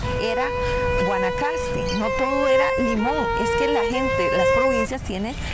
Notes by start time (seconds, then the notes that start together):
0.02 B4
2.01 C5
2.97 A#4
3.92 C5